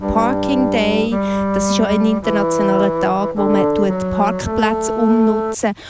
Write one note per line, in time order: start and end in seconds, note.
0.00 1.10 G2
1.10 2.21 G3
2.22 3.33 E3
3.35 3.87 D3
3.87 4.42 F#3
4.44 5.55 A3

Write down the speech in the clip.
Parking Day, das ist ja ein internationaler Tag, wo man Parkplätze umnutzen